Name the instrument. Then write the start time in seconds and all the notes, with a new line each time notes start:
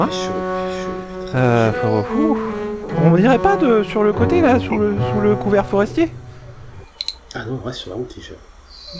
double bass
0.00 F#3
1.70 B3
2.08 A3
2.49 G#3
2.92 E3
3.31 F#3
4.15 F#2
4.97 B2